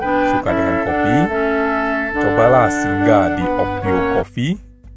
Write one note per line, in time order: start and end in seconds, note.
0.00 0.42 B3
0.00 0.44 D4
0.00 0.42 B4
0.00 0.42 G5
0.42 0.85 C#4
0.42 0.86 E4
0.42 3.39 A4
0.42 0.85 E5
0.85 1.28 D4
0.85 1.29 D4
0.85 1.27 F#5
1.28 2.12 A3
1.28 2.12 C#4
1.28 2.12 E5
2.12 2.97 D3
2.12 3.81 D4
2.12 4.23 F#5
2.98 3.39 D4
3.39 3.81 B3
3.39 3.81 B4
3.81 4.23 A#3
3.81 4.23 C#4
3.81 4.23 C#5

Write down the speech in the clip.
suka dengan kopi, cobalah singgah di Opio Coffee